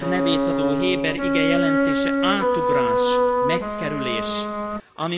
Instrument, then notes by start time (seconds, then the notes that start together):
bassoon
0.00 C#3
1.17 C#4
2.39 B3
3.60 G#3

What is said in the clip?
nevét adó Héber ige jelentése átugrás, megkerülés, ami